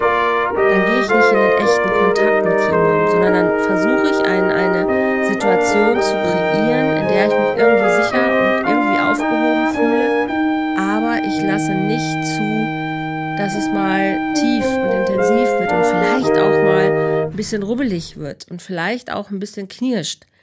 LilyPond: <<
  \new Staff \with { instrumentName = "trumpet" } { \time 4/4 \tempo 4 = 111 d''4 dis''4 f''8 dis''8 d''4 | dis''8 d''8 c''4 ais'2~ | ais'4 dis''4 f''4 g''4~ | g''4 gis''8 g''8 f''4 dis''4 |
f''4 g''4 gis''4 g''4~ | g''1~ | g''1 | f''2 dis''2 | }
  \new Staff \with { instrumentName = "horn" } { \time 4/4 ais'2 c''4 ais'4~ | ais'4. gis'4. g'4~ | g'2 ais'2~ | ais'4 c''4 d''4 c''4 |
ais'1~ | ais'1~ | ais'2. c''4~ | c''4 ais'8 gis'8 g'2 | }
  \new Staff \with { instrumentName = "trombone" } { \time 4/4 f'4 g'4 f'2 | dis'1~ | dis'2 d'4 dis'4~ | dis'2 ais'8 gis'8 g'4 |
f'4 dis'4 ais4 dis'4~ | dis'1~ | dis'1~ | dis'4 d'4 ais2 | }
  \new Staff \with { instrumentName = "tuba" } { \time 4/4 ais4 g4 a4 ais8 gis8 | g4 gis4 dis'2~ | dis'4 c'4 ais8 gis8 g8 f8 | dis4 gis4 ais4 c'4 |
d'4 dis'4 d'4 dis'4~ | dis'4 dis2.~ | dis4 dis'4. d'8 c'8 ais8 | gis4 ais4 dis2 | }
>>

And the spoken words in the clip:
dann gehe ich nicht in den echten Kontakt mit jemandem, sondern dann versuche ich ein, eine Situation zu kreieren, in der ich mich irgendwie sicher und irgendwie aufgehoben fühle aber ich lasse nicht zu, dass es mal tief und intensiv wird und vielleicht auch mal ein bisschen rubbelig wird und vielleicht auch ein bisschen knirscht,